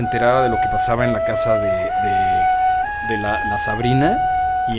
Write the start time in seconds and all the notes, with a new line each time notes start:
0.00 F#5
0.96 E5
1.89 F#5
2.82 G#5
3.79 F#5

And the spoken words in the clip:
enterara de lo que pasaba en la casa de, de- de la, la Sabrina y